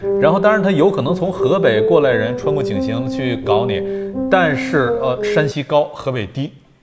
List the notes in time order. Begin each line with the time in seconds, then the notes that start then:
0.01 G3
1.07 F#3
1.37 G3
1.73 A3
2.07 B3
2.42 G3
2.72 C4
3.44 G3
4.13 C4
4.83 A#3
5.15 G#3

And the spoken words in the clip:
然后当然他有可能从河北过来人穿过井陉去搞你，但是呃，山西高，河北低。